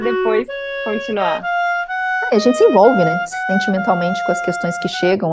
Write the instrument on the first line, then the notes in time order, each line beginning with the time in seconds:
clarinet
0.00 F#4
0.47 C#5
1.17 D#5
1.41 F5
1.87 F#5
2.33 D#5
2.81 F5
3.30 F#5
3.74 F5
4.91 F#5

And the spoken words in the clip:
depois continuar. É, a gente se envolve, né, sentimentalmente com as questões que chegam